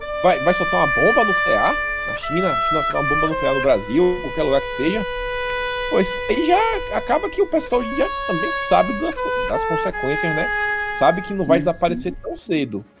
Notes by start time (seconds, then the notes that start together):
0.00 D5
2.22 E5
2.94 D5
3.30 C5
3.67 B4
7.71 C#5
9.16 B4
9.52 A4
9.92 G#4